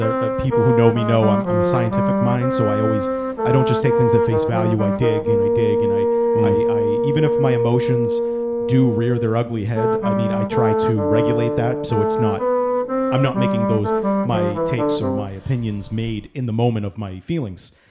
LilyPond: \new Staff \with { instrumentName = "bassoon" } { \time 4/4 \tempo 4 = 126 c'4 ais4 gis8 g8 f4 | g4 c'2 a4 | ais4 dis8 f8 g8 dis8 ais4~ | ais1~ |
ais1~ | ais8 a8 g4 a4 d4~ | d4 a4 b4 c'4 | g4 a8 g8 f8 e8 d8 c8 | }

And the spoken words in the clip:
Uh, uh, people who know me know I'm, I'm a scientific mind, so I always I don't just take things at face value. I dig and I dig and I I, I even if my emotions do rear their ugly head, I mean, I try to regulate that so it's not I'm not making those my takes or my opinions made in the moment of my feelings.